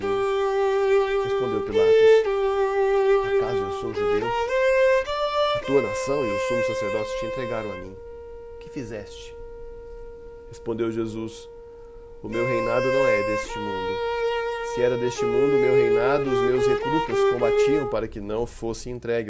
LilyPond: \new Staff \with { instrumentName = "violin" } { \time 4/4 \tempo 4 = 107 g'2. a'4 | g'2. gis'8 ais'8 | c''4 d''4 c''2~ | c''2 ais'2~ |
ais'1~ | ais'2 c''2 | ais'2. gis'4~ | gis'4 g'8 gis'8 ais'8 g'8 gis'4 | }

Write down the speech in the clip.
mim? Respondeu Pilatos: Acaso eu sou judeu? A tua nação e os sumos sacerdotes te entregaram a mim que fizeste? Respondeu Jesus: O meu reinado não é deste mundo. Se era deste mundo o meu reinado, os meus recrutas combatiam para que não fosse entregue